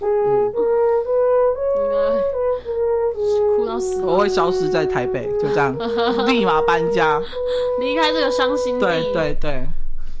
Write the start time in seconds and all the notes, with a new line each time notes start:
0.01 G#4
0.53 A#4
1.05 B4
1.55 C#5
2.33 B4
2.64 A#4
3.14 G#4
3.65 F#4
5.20 G#4
5.72 A#4
7.32 B4